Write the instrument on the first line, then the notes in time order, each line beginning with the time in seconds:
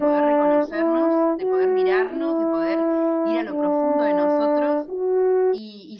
horn
0.00 D4
0.70 E4
1.38 F#4
2.11 E4
3.47 D4
4.88 F#4